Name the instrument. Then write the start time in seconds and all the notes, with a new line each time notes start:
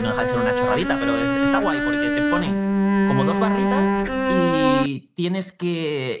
cello
0.00 B3
0.83 C#4
1.62 D4
2.44 G3
4.07 C4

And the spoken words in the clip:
no deja de ser una chorradita, pero es- está guay porque te ponen como dos barritas y tienes que.